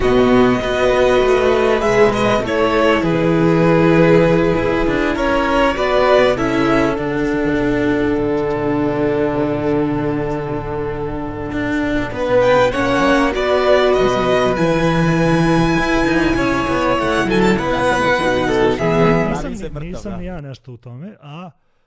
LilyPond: <<
  \new Staff \with { instrumentName = "violin" } { \time 4/4 \tempo 4 = 99 dis''2. e''8 dis''8 | cis''4 b'2.~ | b'8 cis''4 d''4 e''4 fis''8~ | fis''1~ |
fis''1~ | fis''8 g''8 fis''4 d''4 dis''4 | gis''1 | fis''8 gis''16 a''16 fis''2 e''4 | }
  \new Staff \with { instrumentName = "violin" } { \time 4/4 fis'4 b'2. | a'4 gis'2.~ | gis'8 ais'4 b'4 a'4.~ | a'1~ |
a'1 | b'4 cis''4 b'2~ | b'2. cis''4~ | cis''8 a'8 b'4. a'8 gis'4 | }
  \new Staff \with { instrumentName = "viola" } { \time 4/4 b4 fis'2 gis'8 b'8 | e'1~ | e'4. fis'4 e'4 d'8~ | d'1~ |
d'1~ | d'4 cis'4 fis'2 | e'1~ | e'2 dis'4 b4 | }
  \new Staff \with { instrumentName = "cello" } { \time 4/4 b,4 b4 a4 gis4 | a4 e2~ e8 e'8 | d'8 cis'4 b4 cis'4 d'8~ | d'4. d2~ d8~ |
d2. d'4 | b4 ais4 b4 b,4 | e2 e'8 dis'8 cis'8 b8 | a8 fis8 b4 b,4 e4 | }
>>